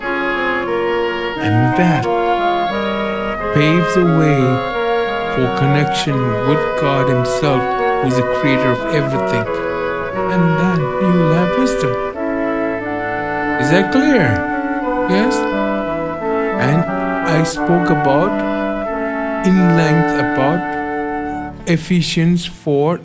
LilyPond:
<<
  \new Staff \with { instrumentName = "flute" } { \time 4/4 \tempo 4 = 89 cis''2 fis''4 f''4 | dis''2 f''2 | fis''4 dis''4. e''8 fis''4 | dis''4 e''4 cis''2 |
d''2 e''4 fis''4~ | fis''2. e''4~ | e''2 fis''4 e''4~ | e''4 fis''2. | }
  \new Staff \with { instrumentName = "oboe" } { \time 4/4 gis'4 ais'4. c''8 cis''4~ | cis''4 c''4 cis''2~ | cis''4 b'2 cis''4 | b'4. ais'8 b'4 ais'4 |
b'2 a'2~ | a'2 b'2 | a'4 g'4 fis'4 b'4 | a'1 | }
  \new Staff \with { instrumentName = "clarinet" } { \time 4/4 f'2 dis'4 f'4 | ais'4 gis'2 ais'4~ | ais'4 gis'4 fis'2~ | fis'4 e'8 fis'8 gis'4 fis'4~ |
fis'4 g'4 e'4 d'4~ | d'1 | cis'8 b8 cis'4 d'2 | cis'4 d'2. | }
  \new Staff \with { instrumentName = "bassoon" } { \time 4/4 cis'8 c'8 ais4 dis'4 ais8 gis8 | g4 gis4 cis'8 c'8 ais8 gis8 | fis4 gis8 ais8 b4. ais8 | b8 dis'8 gis8 fis8 e4 fis4 |
b2 cis'4 d'4 | d4 d'8 cis'8 b8 a8 g8 e8 | a8 g8 fis8 e8 d4 g4 | a4 d2. | }
>>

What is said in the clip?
And that paves the way for connection with God Himself, who is the creator of everything. And then you will have wisdom. Is that clear? Yes? And I spoke about in length about Ephesians 4